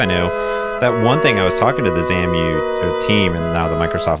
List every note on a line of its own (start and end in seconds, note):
0.00 0.85 G#3
0.00 0.83 G#4
0.00 0.81 B4
0.00 1.67 E5
0.81 1.68 A#3
0.81 3.33 F#4
0.81 1.65 C#5
1.67 2.51 B3
1.67 4.14 B4
1.67 3.33 D#5
2.51 3.33 A#3
3.33 4.14 G#3
3.33 4.14 G#4
3.33 4.14 E5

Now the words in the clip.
I know that one thing I was talking to the XAMU uh, team and now the Microsoft